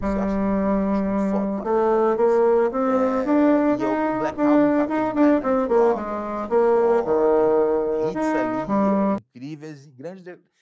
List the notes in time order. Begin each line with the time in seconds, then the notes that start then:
0.01 G3
1.63 A3
2.16 A#3
2.71 C4
3.24 D4
3.78 D#4
4.36 D4
4.88 D#4
5.14 D4
5.42 C4
5.68 A#3
5.95 G#3
6.49 A#3
7.04 D#3
8.13 D#4
8.67 G3